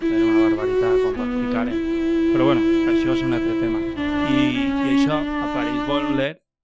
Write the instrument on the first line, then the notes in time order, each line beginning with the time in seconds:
viola
0.02 E4
0.57 F#4
1.15 B3
1.71 E4
3.96 D4
4.54 C#4
5.09 D4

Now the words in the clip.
Era una barbaritat quan ho explicaren. Però bueno, això és un altre tema. I, i això apareix Boimler,